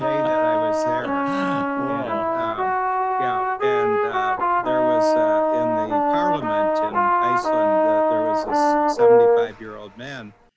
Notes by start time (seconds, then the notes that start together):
0.00 D#4
1.03 C#4
2.06 E4
2.57 F#4
3.59 G#4
4.13 F#4
4.40 F4
4.64 D#4
5.89 D4
6.40 D#4
6.94 F4
7.43 D#4
8.49 D4
8.96 A#3